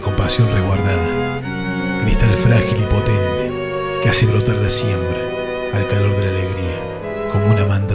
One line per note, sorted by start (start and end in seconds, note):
0.00 0.37 B3
0.00 0.37 D#4
0.00 0.70 F#4
0.00 0.72 D#5
0.37 0.72 A#3
0.37 0.73 C#4
0.70 1.41 G#3
0.70 1.43 B3
0.70 1.40 G#4
0.70 1.41 F5
1.41 2.80 F#3
1.41 2.11 C#4
1.41 2.81 A#4
1.41 2.11 F#5
2.11 7.00 F#4
2.11 2.77 C#5
2.77 3.50 B3
2.77 3.48 B4
2.77 3.47 D#5
3.48 4.20 A#3
3.48 4.18 C#5
3.54 4.23 C#5
4.19 6.31 B3
4.19 7.68 B4
4.19 7.02 D#5
6.31 7.00 A#3
7.00 7.69 G#3
7.00 7.69 G#4
7.00 7.69 E5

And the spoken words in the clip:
compasión resguardada, cristal frágil y potente que hace brotar la siembra al calor de la alegría, como una manta